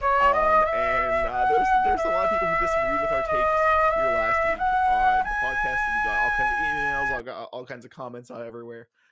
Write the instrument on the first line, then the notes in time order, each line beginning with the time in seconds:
flute
0.01 C#5
0.33 D#5
0.65 E5
1.31 F#5
1.96 E5
3.27 D#5
3.90 E5
4.58 F#5
5.24 G#5